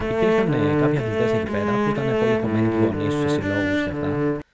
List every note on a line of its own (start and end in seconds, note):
0.00 0.47 A3
0.47 0.96 D3
0.98 1.47 A3
1.48 1.96 G#3
1.96 2.43 A3
2.43 2.92 A2
2.92 3.41 D3
3.41 3.90 D4
3.91 4.40 D3